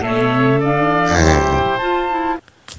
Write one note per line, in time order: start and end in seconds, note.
0.00 0.59 A3
0.00 1.20 A4
0.00 0.60 C#5
0.00 0.61 E5
0.60 1.20 D4
0.60 1.18 D5
0.60 1.21 F5
1.18 1.79 E4
1.18 1.79 G4
1.18 2.35 C5
1.18 1.77 G5
1.77 2.09 F4
1.77 2.39 F4
1.77 2.36 A5
2.09 2.39 E4